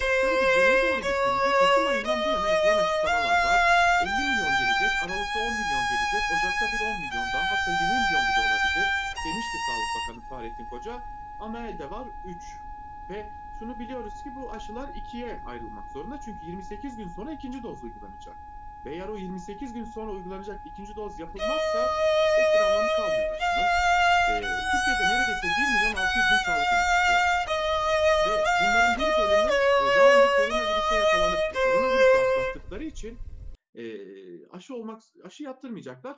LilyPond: \new Staff \with { instrumentName = "violin" } { \time 4/4 \tempo 4 = 59 c''4 cis''4 dis''4 f''4 | g''4 gis''2 g''4~ | g''4 ais''4 gis''2~ | gis''1~ |
gis''1~ | gis''4 dis''2 f''4 | fis''4 gis''8 fis''8 f''4 dis''4 | f''8 dis''8 cis''4 dis''4 c''4 | }